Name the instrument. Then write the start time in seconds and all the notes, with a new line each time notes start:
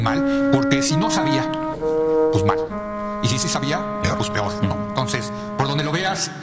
bassoon
0.00 C#4
0.88 D#4
1.78 D#3
2.69 G#3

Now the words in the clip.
mal, porque si no sabía, pues mal. Y si sí sabía, pues peor. No. Entonces, por donde lo veas,